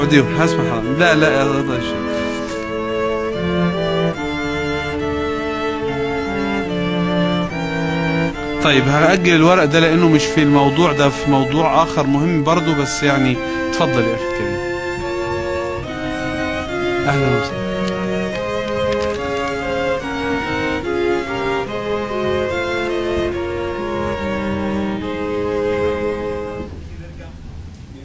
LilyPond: <<
  \new Staff \with { instrumentName = "violin" } { \time 4/4 \tempo 4 = 72 b'4 cis''4 d''4 cis''4 | d''4 f''4 e''4 f''4 | d''4 g''4 f''4 e''4~ | e''2. f''4 |
g''4 a''2 fis''4 | f''4 dis''2 f''4 | fis''4 f''4 dis''4 f''8 dis''8 | cis''2 c''2 | }
  \new Staff \with { instrumentName = "violin" } { \time 4/4 e'1 | f'8 g'8 a'2.~ | a'4 ais'4 a'2~ | a'1 |
c''2 cis''4 dis''4~ | dis''8 cis''4. c''4 cis''8 c''8 | ais'4 gis'8 ais'8 c''2 | ais'2 gis'2 | }
  \new Staff \with { instrumentName = "viola" } { \time 4/4 gis4 a4 b4 a4~ | a4 d'2 cis'4 | d'4 cis'4 d'4 cis'4~ | cis'2. d'4 |
e'4 f'2 dis'4 | f'8 gis'8 ais'4 gis'2 | cis'8 dis'8 f'8 g'8 gis'8 fis'8 f'4~ | f'4 dis'2. | }
  \new Staff \with { instrumentName = "cello" } { \time 4/4 e4 a4 gis4 a4 | f8 e8 d4 a4. g8 | f4 e4 d4 a4~ | a2. d'4 |
c'4 f'4 ais4 c'4 | cis'4 fis4 gis4 cis'4 | ais8 c'8 cis'4 gis4 a4 | ais8 gis8 g4 gis2 | }
>>